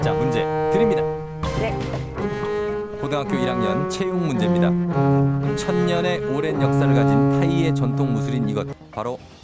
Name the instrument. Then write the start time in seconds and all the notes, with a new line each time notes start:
double bass
0.00 D#3
2.20 G#3
3.29 F#3
4.37 F3
4.91 C#3
5.46 G#3
6.56 C#3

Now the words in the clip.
자, 문제 드립니다. 네. 고등학교 1학년 체육 문제입니다. 천년의 오랜 역사를 가진 타이의 전통 무술인 이것 바로